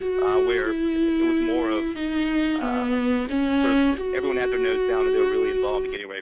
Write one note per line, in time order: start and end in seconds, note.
0.01 0.65 F#4
0.65 1.95 E4
1.95 2.61 D#4
2.61 3.27 B3
3.29 3.95 C#4
3.97 5.95 F#4